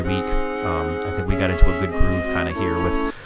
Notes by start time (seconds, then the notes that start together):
0.00 C4 D#4 G#4 F#5
1.28 C#4 E5
1.88 G#3 C4 D#5
2.21 F#4
2.49 A3 C#4 E4 C#5